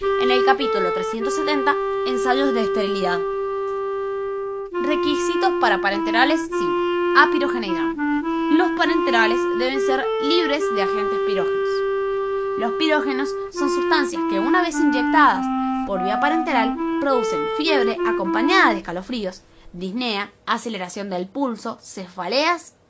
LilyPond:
\new Staff \with { instrumentName = "clarinet" } { \time 4/4 \tempo 4 = 102 g'4 a'4 g'2~ | g'1 | f'2 e'4 f'4~ | f'4 e'8 d'8 e'4 f'4~ |
f'8 g'8 a'4 g'2~ | g'2. f'4 | e'4 d'4 c'4 b4 | c'8 e'8 a'4 g'8 f'8 e'4 | }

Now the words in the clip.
en el capítulo 370, ensayos de esterilidad. Requisitos para parenterales 5. Apirogeneidad. Los parenterales deben ser libres de agentes pirógenos. Los pirógenos son sustancias que una vez inyectadas por vía parenteral producen fiebre acompañada de escalofríos, disnea, aceleración del pulso, cefaleas